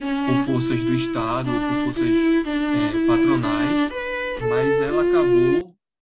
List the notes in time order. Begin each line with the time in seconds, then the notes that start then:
0.00 C#4
0.46 E4
1.44 D4
1.96 E4
2.44 D4
2.92 E4
3.42 D4
3.90 B4
4.40 A4
4.89 F4